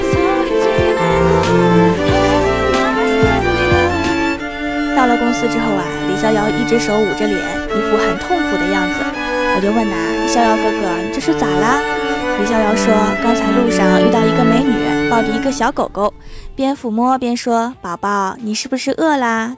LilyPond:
<<
  \new Staff \with { instrumentName = "violin" } { \time 4/4 \tempo 4 = 123 c''1 | d''4 e''4 f''4 g''4 | a''4 f''2. | fis''2.~ fis''8. e''16~ |
e''8. fis''2 gis''4 a''16~ | a''2. fis''4~ | fis''2 e''2 | d''4 e''4 fis''2 | }
  \new Staff \with { instrumentName = "violin" } { \time 4/4 g'4 a'4 ais'4 a'4 | g'2 a'4 d''4 | a'1~ | a'1~ |
a'2~ a'8. b'4 cis''16~ | cis''2. a'4~ | a'4 b'2 a'4~ | a'1 | }
  \new Staff \with { instrumentName = "viola" } { \time 4/4 e'4. f'8 g'4 f'8 e'8 | d'4 c'2 f'4 | e'4 d'2.~ | d'2.~ d'8. a16~ |
a8. d'2. e'16~ | e'2. d'4~ | d'2. cis'4 | d'4 cis'4 d'4 cis'4 | }
  \new Staff \with { instrumentName = "cello" } { \time 4/4 c'8 b8 a4 e4 f4 | b4 c'4 a4 b4 | cis'4 d'2 d4~ | d2~ d8. d'4 cis'16~ |
cis'8. d'4. cis'8 b4 a16~ | a2. d4 | d'8 cis'8 b8 a8 g4 a8 g8 | fis4 e4 d2 | }
>>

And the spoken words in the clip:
到了公司之后啊，李逍遥一只手捂着脸，一副很痛苦的样子。我就问呐，逍遥哥哥，你这是咋啦？李逍遥说：“刚才路上遇到一个美女，抱着一个小狗狗，边抚摸边说：‘宝宝，你是不是饿啦？